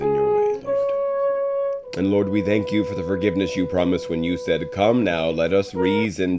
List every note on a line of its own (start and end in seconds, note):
0.00 0.59 G#4
0.64 1.83 C#5
1.83 5.75 B4
5.75 6.05 A#4